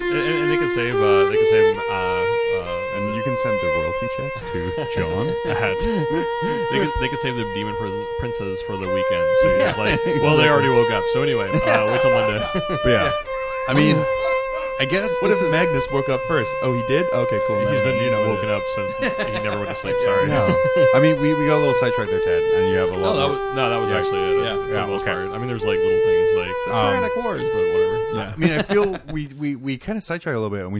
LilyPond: \new Staff \with { instrumentName = "violin" } { \time 4/4 \tempo 4 = 68 f'4 g'8 a'8 ais'4 c''4~ | c''4 ais'2.~ | ais'2 c''4 ais'4~ | ais'4 c''4 d''4 c''4~ |
c''4 b'4 c''2~ | c''2~ c''8 b'8 c''4 | b'4 a'4 g'2~ | g'4 a'4 b'4 a'4 | }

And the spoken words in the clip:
and, and they can save. Uh, they can save. Uh, uh, And it- you can send the royalty check to John at they could, they could save the demon prison, princess for the weekend. So you're just like, well, they already woke up. So anyway, uh, wait till Monday. But yeah, I mean, I guess What this if is, Magnus woke up first? Oh, he did. Okay, cool. He's Never been you know woken up since he never went to sleep. Sorry. Yeah, I mean, we, we got a little sidetracked there, Ted, and you have a lot No, that more. was, no, that was Yeah. actually it. Yeah. for Yeah, the most okay. part. I mean, there's like little things like the Um, tyrannic wars, but whatever. Yeah. I mean, I feel we we, we kind of sidetracked a little bit, and we